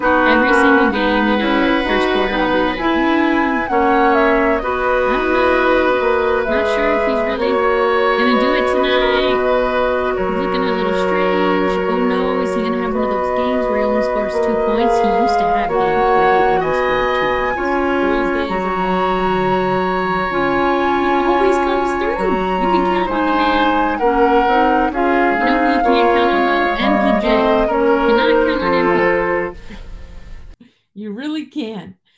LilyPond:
<<
  \new Staff \with { instrumentName = "flute" } { \time 4/4 \tempo 4 = 65 b'4 fis''2 gis''4 | fis''8 e''8 dis''2 e''4 | cis''4 dis''2 cis''4~ | cis''2 dis''2 |
f''4 fis''4 gis''2 | ais''2 gis''2 | ais''4 gis''4 fis''4 f''4~ | f''4 dis''4 cis''8 c''4. | }
  \new Staff \with { instrumentName = "oboe" } { \time 4/4 fis'4 b'2. | cis''4 b'2. | cis''4. b'16 ais'16 b'4 ais'4~ | ais'2 b'2~ |
b'4 cis''4 dis''4 cis''4~ | cis''1~ | cis''4 c''4 ais'4 gis'4 | cis''4. c''8 ais'4 a'4 | }
  \new Staff \with { instrumentName = "clarinet" } { \time 4/4 dis'8 cis'8 dis'8 e'8 fis'8 dis'8 e'4 | cis'4 fis'2 gis'4 | fis'1~ | fis'1 |
gis'4 fis'2 f'4 | fis'2 f'2 | fis'8 f'8 dis'4 cis'8 dis'8 f'8 dis'8 | f'4 ais8 c'8 cis'8 dis'8 f'4 | }
  \new Staff \with { instrumentName = "bassoon" } { \time 4/4 b8 ais8 b8 cis'8 dis'8 b8 e'4 | ais4 b4. ais8 gis4 | ais4 b4 b,4 fis4~ | fis2 b4. ais8~ |
ais8 gis8 ais4 b4 cis'4 | fis2 cis'2 | fis4 gis4 ais8 c'8 cis'8 c'8 | ais8 gis8 g8 a8 ais4 f4 | }
>>